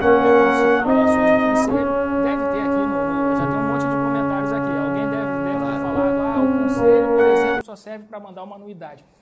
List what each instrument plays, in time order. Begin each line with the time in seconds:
0.00 tuba A#3, trombone C#4, horn A#4, trumpet F#5
0.83 tuba C4, trombone D#4, horn G#4, trumpet D#5
1.68 trombone C#4, tuba C#4, trumpet F5
3.39 tuba C#3
5.94 tuba C#4
6.35 tuba C4
6.75 tuba A#3, horn A#4
7.18 trumpet F#5